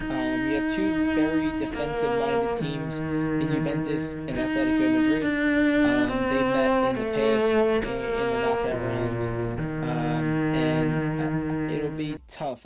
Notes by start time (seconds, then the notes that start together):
0.00 D#4
1.74 A#3
2.60 D#3
4.36 D#4
5.21 D4
6.08 C4
6.95 A3
7.84 A#3
8.72 A#2
9.57 D#3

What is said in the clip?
Um, you have two very defensive-minded teams in Juventus and Atletico Madrid. Um, they've met in the past in the knockout rounds. Um, and uh, it'll be tough.